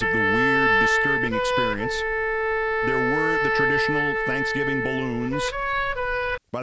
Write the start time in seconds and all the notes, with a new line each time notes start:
0.00 A4
1.31 B4
1.78 A4
5.31 B4
5.51 C#5
5.95 B4